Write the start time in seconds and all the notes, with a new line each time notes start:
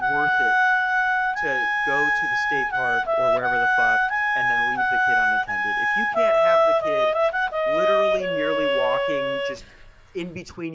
0.00 F#5
1.34 G#5
2.71 F#5
3.05 E5
3.41 F#5
4.09 G#5
4.76 F#5
5.46 G#5
6.14 E5
6.81 D#5
7.13 E5
7.31 F#5
7.51 D#5
8.19 C#5